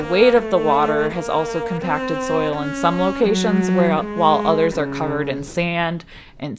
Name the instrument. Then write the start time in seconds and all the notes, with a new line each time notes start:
cello
0.00 A#3
0.39 A3
1.11 A#3
1.81 C4
2.53 C#4
3.24 F#3
4.00 G#3
4.73 C#3